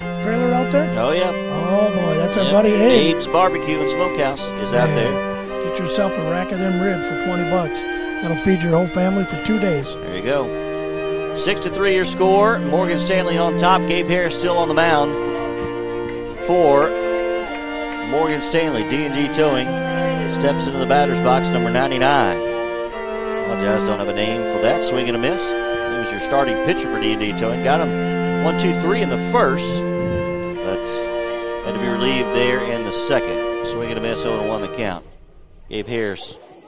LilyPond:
<<
  \new Staff \with { instrumentName = "violin" } { \time 4/4 \tempo 4 = 55 f''4 d''2 c''4 | d''4 dis''4 f''4 g''4 | f''4 dis''4.~ dis''16 d''16 c''4~ | c''4 ais'2 f''4~ |
f''4 g''2 f''4 | d''4 e''4 f''4 g''4~ | g''4 f''2 c''4 | d''4 dis''4 d''4 dis''4 | }
  \new Staff \with { instrumentName = "violin" } { \time 4/4 c''2 b'4 g'4 | b'4 c''4 ais'2~ | ais'1 | a'4 f'2 c''4 |
ais'2 c''8 ais'8 a'4 | ais'2 c''4 d''4 | c''8 g'8 a'2. | ais'1 | }
  \new Staff \with { instrumentName = "viola" } { \time 4/4 gis'4 g'4. f'8 dis'4 | g'2 f'4. dis'8~ | dis'8 d'8 g'2 c'8 d'8 | dis'4 d'2 f'4 |
d'4 dis'8 d'8 c'4 f'4~ | f'4 g'4 f'2 | e'4 c'2 f'4~ | f'4 g'4 f'4 g'4 | }
  \new Staff \with { instrumentName = "cello" } { \time 4/4 f4 g2 c4 | g4 c'4 d'4 dis'4 | ais4 dis2 f4~ | f4 ais,2 a4 |
ais4 dis4 e4 f4 | ais4 a8 g8 a4 ais4 | c'4 f2. | ais4 g8 gis8 ais4 dis4 | }
>>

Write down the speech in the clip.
trailer out there. Oh, yeah. Oh boy, that's our buddy Abe. Abe's Barbecue and Smokehouse is out there. Get yourself a rack of them ribs for twenty bucks. That'll feed your whole family for two days. There you go. Six to three your score. Morgan Stanley on top. Gabe Harris still on the mound for Morgan Stanley. D and D Towing steps into the batter's box, number 99. Apologize, don't have a name for that. Swing and a miss. He was your starting pitcher for D and D Towing. Got him one, two, three in the first, but had to be relieved there in the second. Swing and a miss, 0 1 the count. Gabe Harris